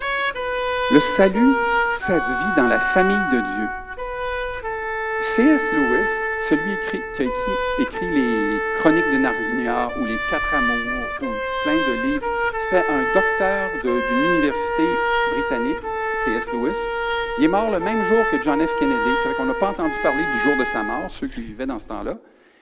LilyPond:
\new Staff \with { instrumentName = "oboe" } { \time 4/4 \tempo 4 = 91 cis''8 b'4. ais'4 fis'4~ | fis'2 b'4 a'4~ | a'2. b'4 | a'2. d''4~ |
d''4 c''4. ais'8 a'4~ | a'4 c''4 ais'2 | a'4 ais'2 a'4 | ais'2 gis'2 | }